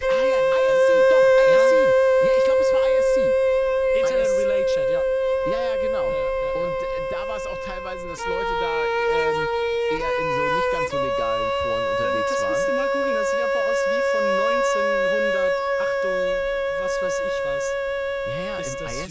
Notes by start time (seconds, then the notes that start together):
0.01 C5
8.17 A#4
9.99 B4
10.90 C#5